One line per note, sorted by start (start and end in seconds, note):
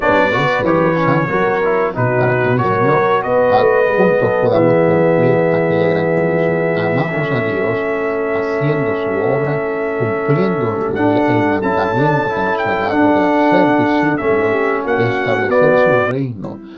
0.00 0.62 B3
0.00 0.31 D4
0.00 0.32 C#5
0.00 0.65 D5
0.31 0.64 F#4
0.31 1.28 B4
0.62 1.27 E3
0.62 0.95 G4
0.62 1.94 C#5
0.95 1.28 C#4
1.28 1.96 F#3
1.28 1.61 F#4
1.28 1.93 A#4
1.63 1.94 E4
1.94 2.60 B2
1.94 2.57 D#4
1.94 2.60 F#4
1.94 2.58 B4
2.57 3.25 F#3
2.57 3.84 F#4
2.57 3.23 A#4
2.57 3.22 C#5
3.22 3.57 B3
3.22 4.20 B4
3.22 4.51 D#5
3.57 3.88 A3
3.84 4.20 G#3
3.84 7.07 B3
4.20 4.52 F#3
4.20 4.50 A4
4.50 7.10 E3
4.50 7.08 G#4
4.50 10.94 E5
7.09 10.95 A3
7.09 10.96 C#4
7.09 14.49 A4
10.94 11.60 D4
10.94 11.61 D4
10.94 11.59 F#5
11.61 12.90 C#4
11.61 11.95 E4
11.61 12.58 A5
11.95 12.28 D4
12.28 12.91 E4
12.58 12.90 G5
12.90 14.19 D4
12.90 14.18 D4
12.90 14.17 F#5
14.17 14.84 A3
14.17 15.47 C#4
14.17 14.81 E5
14.49 14.82 G4
14.84 15.48 A#3
14.84 16.11 F#4
14.84 15.50 F#5
15.48 16.11 B3
15.48 16.11 D5